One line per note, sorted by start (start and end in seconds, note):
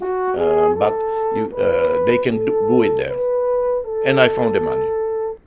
0.00 0.36 F#4
0.36 0.74 G#4
0.74 1.51 A4
1.52 2.29 B4
2.29 3.06 A4
3.07 3.84 B4
3.84 5.37 A4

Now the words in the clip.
uh, but you, uh, they can do, do it there, and I found the money